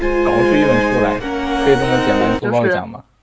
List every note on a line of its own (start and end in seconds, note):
0.00 1.18 G#3
0.00 0.58 F4
0.00 1.21 C5
0.00 1.20 G#5
0.58 1.18 D#4
1.18 1.78 A#3
1.18 1.81 C#4
1.18 2.39 A#4
1.18 2.39 F#5
1.81 2.39 C4
1.81 2.39 D#4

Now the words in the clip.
搞出一本书来，可以这么简单粗暴讲吗？